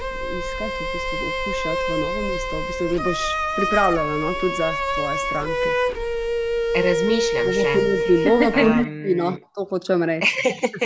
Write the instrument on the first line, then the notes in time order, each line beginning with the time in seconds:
viola
0.00 C5
2.97 D#5
3.96 C#5
5.43 B4
5.95 A#4